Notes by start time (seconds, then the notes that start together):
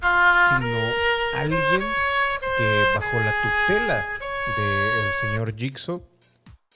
0.01 F4
0.59 A#4
1.50 C5
1.79 C#5
2.41 C5
2.99 G#4
4.20 C#5